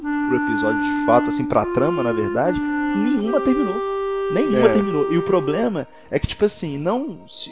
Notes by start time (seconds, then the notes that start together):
0.00 D4
1.59 F4
2.41 D4
3.24 G4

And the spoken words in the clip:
pro episódio de fato, assim, pra trama, na verdade, nenhuma terminou. Nenhuma É. terminou. E o problema é que, tipo assim, não.